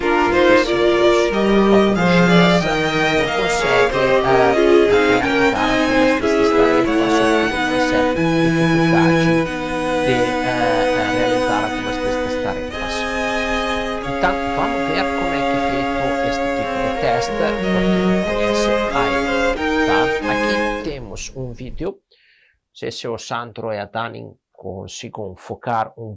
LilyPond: <<
  \new Staff \with { instrumentName = "violin" } { \time 4/4 \tempo 4 = 92 ais'8 c''8 d''4 dis''4 f''4 | g''4 f''4 dis''4. f''8 | g''8 gis''4 e''4 fis''4.~ | fis''8 gis''2 fis''4.~ |
fis''2.~ fis''8 gis''8~ | gis''4. f''2~ f''8~ | f''2. dis''4~ | dis''4 f''4 g''4 gis''4 | }
  \new Staff \with { instrumentName = "violin" } { \time 4/4 f'4 ais'2 c''8 d''8 | dis''4. cis''8 c''8 ais'8 gis'4 | ais'8 dis''8 c''8 gis'4 cis''4 b'8~ | b'1~ |
b'2.~ b'8 dis''8~ | dis''4. cis''2~ cis''8~ | cis''1 | c''4 cis''8 c''8 ais'4 c''4 | }
  \new Staff \with { instrumentName = "viola" } { \time 4/4 d'8 dis'8 f'4 g'4 gis'4 | ais'4. gis'8 g'4 f'8 dis'8 | cis'8 dis'4 e'2 dis'8~ | dis'8 e'2 dis'4.~ |
dis'2.~ dis'8 gis'8~ | gis'1~ | gis'2 ais'2 | gis'2 dis'2 | }
  \new Staff \with { instrumentName = "cello" } { \time 4/4 ais2 g4 f4 | dis4 ais4 c'8 cis'4 c'8 | ais8 c'4 cis'8 b8 a4 b8~ | b8 e2 b4.~ |
b2.~ b8 c'8~ | c'4. cis'2~ cis'8~ | cis'4. c'8 ais8 gis8 fis4 | gis4 cis'4 dis'4 gis4 | }
>>